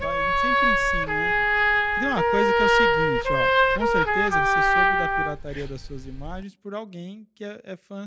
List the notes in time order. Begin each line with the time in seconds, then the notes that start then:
0.00 C#5
1.07 G#4
2.16 A#4
3.25 C5
3.79 A#4
4.05 G#4
4.30 G4